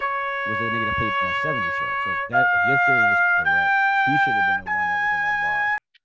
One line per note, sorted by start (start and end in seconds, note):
0.00 2.30 C#5
2.32 3.45 F5
3.45 4.60 G5
4.65 5.78 G#5